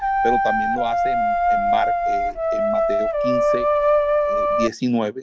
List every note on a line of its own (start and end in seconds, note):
0.00 0.77 G5
0.77 2.32 F5
2.34 3.12 E5
3.12 4.68 D5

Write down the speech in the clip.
Pero también lo hace en, en, eh, Mateo 15, 19.